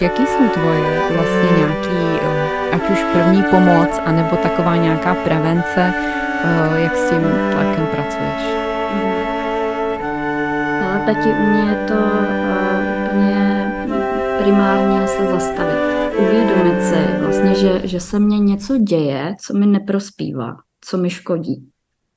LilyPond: <<
  \new Staff \with { instrumentName = "clarinet" } { \time 4/4 \tempo 4 = 108 d''1~ | d''4 e''4 fis''4 e''4~ | e''2 fis''2~ | fis''4 e''2.~ |
e''2 fis''2 | a''4 g''2.~ | g''4 e''2. | d''4 c''2 b'4 | }
  \new Staff \with { instrumentName = "flute" } { \time 4/4 a'4 b'4 c''4 b'4~ | b'4 a'2.~ | a'1 | b'2 a'2~ |
a'1~ | a'4 b'2.~ | b'4 g'2.~ | g'8 gis'8 a'2 g'4 | }
  \new Staff \with { instrumentName = "cello" } { \time 4/4 fis'4. g'8 a'4 g'4~ | g'4 e'4 d'4 cis'4~ | cis'2 d'2~ | d'2 cis'2~ |
cis'2 d'2~ | d'1~ | d'4 c'2. | d'4 e'4 d'2 | }
  \new Staff \with { instrumentName = "cello" } { \time 4/4 d'8 cis'8 b4 fis4 g8 a8 | b4 cis'4 d'4 a4~ | a2 d'4 cis'4 | b4 g4 a2~ |
a2 d2~ | d4 g2.~ | g4 c'2. | b4 a8 g8 fis4 g4 | }
>>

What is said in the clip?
Jaký jsou tvoje vlastně nějaký, uh, ať už první pomoc, anebo taková nějaká prevence, uh, jak s tím tlakem pracuješ? Mm-hmm. Ale tati u mě je to uh, úplně primárně se zastavit. Uvědomit si vlastně, že, že se mně něco děje, co mi neprospívá, co mi škodí.